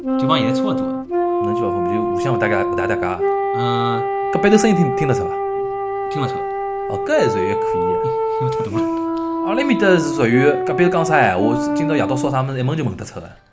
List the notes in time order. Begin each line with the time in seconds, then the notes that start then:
0.00 C4
1.05 F4
3.15 G4
7.11 A4
8.67 E4
10.26 F#4
11.34 D4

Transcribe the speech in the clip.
就帮现在差勿多个。侬就老封闭，就互相勿搭界勿搭搭界。嗯，搿背头声音听听得出伐？听勿出，哦，搿还属于可以个。因为太大了。阿拉埃面搭是属于隔壁讲啥闲话，今朝夜到烧啥物事，一问就问得出个。